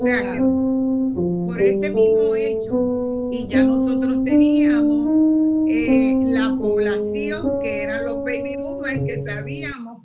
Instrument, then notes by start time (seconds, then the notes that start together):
tuba
0.00 B3
0.37 C4
1.15 F3
1.58 G3
1.93 A3
2.70 B3
3.52 C4
4.29 D4
5.04 D#4
5.87 C4
6.60 G#3
7.42 C#4
8.94 C#3